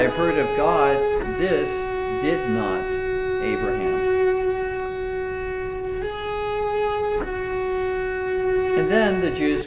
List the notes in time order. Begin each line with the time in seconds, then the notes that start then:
0.00 G#4
1.22 F#4
6.02 G#4
7.22 F#4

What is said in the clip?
have heard of God, this did not Abraham. And then the Jews